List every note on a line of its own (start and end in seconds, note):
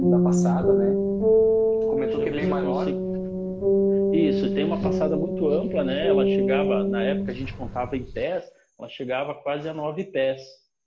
0.00 0.60 F3
0.62 1.19 G3
1.19 2.39 A3
2.41 3.60 F#3
3.60 4.80 G3
4.82 6.01 F#3
6.01 7.21 G3